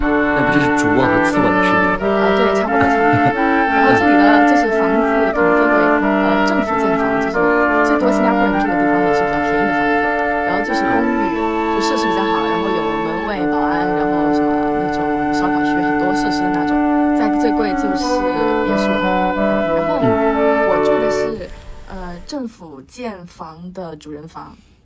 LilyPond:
<<
  \new Staff \with { instrumentName = "flute" } { \time 4/4 \tempo 4 = 90 a'2 d''4 e''4 | f''4 g''4 f''4 e''4 | d''4 e''2 d''4 | e''8 f''16 g''16 f''2. |
g''8 a''2.~ a''8 | fis''1~ | fis''1 | e''8 fis''8 e''4. d''4. | }
  \new Staff \with { instrumentName = "oboe" } { \time 4/4 fis'4. g'8 a'4 ais'4 | a'2.~ a'8 g'8 | f'4 ais'4 a'8 g'8 f'4 | ais'4 a'2.~ |
a'4 cis''2. | a'1~ | a'2. b'4~ | b'2 a'2 | }
  \new Staff \with { instrumentName = "clarinet" } { \time 4/4 d'2. g'4 | cis'8 d'8 e'8 cis'8 d'4 cis'4 | d'2 cis'4 d'4~ | d'1 |
e'1 | d'1~ | d'1~ | d'2 cis'4 fis'4 | }
  \new Staff \with { instrumentName = "bassoon" } { \time 4/4 d4. e8 fis4 g4 | a4 cis'8 a8 d'4 a4 | ais8 a8 g4 a4 ais8 a8 | g4 d2 d'4 |
cis'4 a2. | d1~ | d4 d'4. cis'8 b8 a8 | g8 fis8 g8 e8 a4 d4 | }
>>